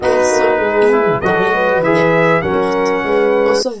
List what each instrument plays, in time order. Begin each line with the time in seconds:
0.00 tuba B3, trombone D#4, horn F#4, trumpet B4
0.31 tuba A#3
0.58 tuba G#3, horn G#4
0.92 trombone E4
1.20 tuba F#3, trombone F#4, horn A4, trumpet D#5
1.53 horn B4
1.82 tuba E3, trombone G#4, trumpet E5
2.41 tuba F#3, trombone C#4, horn A#4, trumpet F#5
3.03 tuba G#3, horn B4